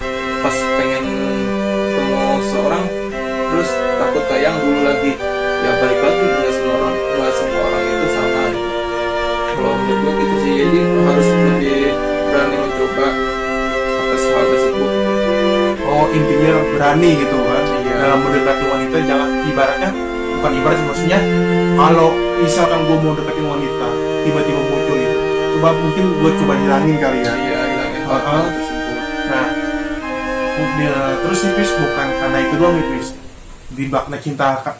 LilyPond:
<<
  \new Staff \with { instrumentName = "violin" } { \time 4/4 \tempo 4 = 58 e''4 d''2 e''4 | f''4 g''8. f''8 dis''4 f''8.~ | f''16 d''4 ais'4 c''4 d''8.~ | d''16 e''2 d''4 c''8.~ |
c''16 d''4 e''4 g''4 f''8.~ | f''4~ f''16 d''4 dis''4.~ dis''16~ | dis''2 f''4 g''4~ | g''4 gis''4 g''2 | }
  \new Staff \with { instrumentName = "violin" } { \time 4/4 c''4 b'2 c''4~ | c''4 d''4~ d''16 c''4.~ c''16~ | c''16 ais'2 gis'4 g'8.~ | g'4~ g'16 c''4 b'4 a'8.~ |
a'16 g'2. f'8.~ | f'16 a'4 ais'2~ ais'8.~ | ais'1~ | ais'4 c''4 d''4 c''8 ais'8 | }
  \new Staff \with { instrumentName = "viola" } { \time 4/4 g'1 | a'4 g'2~ g'16 f'8.~ | f'4~ f'16 g'4 f'8 dis'8 d'8.~ | d'16 c'4 g'4. f'8 e'8.~ |
e'16 d'4 c'2~ c'8.~ | c'16 f'2 g'4.~ g'16~ | g'2 d'4 dis'4~ | dis'2 f'4 e'4 | }
  \new Staff \with { instrumentName = "cello" } { \time 4/4 c'4 g2 c'8 b8 | a4 b4 c'8. ais8 a8.~ | a16 ais4 g4 f4 b8.~ | b16 c'2 g4 a8.~ |
a16 b4 c'2 a8.~ | a16 f4 ais4 dis4.~ dis16~ | dis4~ dis16 g8. ais4 dis'4 | d'4 c'4 ais4 c'4 | }
>>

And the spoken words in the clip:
pas pengen ketemu seseorang terus takut kayak yang dulu lagi ya balik lagi nggak semua orang nggak semua orang itu sama gitu kalau menurut gue gitu sih jadi harus lebih berani mencoba atas hal tersebut gitu oh intinya berani gitu kan Iya. dalam mendekati wanita jangan ibaratnya bukan ibarat sih maksudnya kalau misalkan gue mau deketin wanita tiba-tiba muncul itu coba mungkin gue coba hilangin kali ya iya hilangin Uh-uh. hal-hal tersebut Nah, dia- terus nih Pis, bukan karena itu doang nih Pis. Di makna cinta